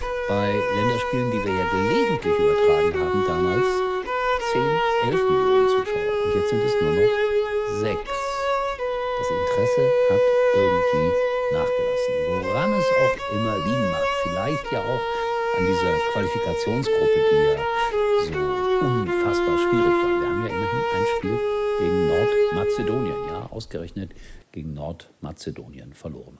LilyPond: \new Staff \with { instrumentName = "violin" } { \time 4/4 \tempo 4 = 82 b'2 ais'4 gis'4 | fis'4. b'8 ais'4 fis'4 | gis'2. cis''4 | b'1~ |
b'4 c''4 cis''2 | ais'2. a'4 | ais'8 gis'8 fis'4 f'2 | ais'4 gis'2. | }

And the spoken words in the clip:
bei Länderspielen, die wir ja gelegentlich übertragen haben, damals 10, 11 Millionen Zuschauer. Und jetzt sind es nur noch sechs. Das Interesse hat irgendwie nachgelassen. Woran es auch immer liegen mag. Vielleicht ja auch an dieser Qualifikationsgruppe, die ja so unfassbar schwierig war. Wir haben ja immerhin ein Spiel gegen Nordmazedonien, ja, ausgerechnet gegen Nordmazedonien verloren.